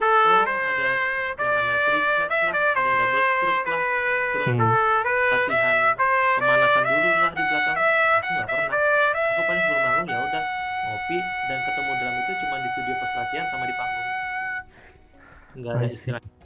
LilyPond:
\new Staff \with { instrumentName = "trumpet" } { \time 4/4 \tempo 4 = 131 a'4 c''2 d''4~ | d''4 e''8 d''8 c''2 | b'2 a'4 b'4 | e''4 c''4 d''4 e''4 |
fis''4 e''4 fis''8 e''8 d''4 | e''2 fis''2~ | fis''1~ | fis''1 | }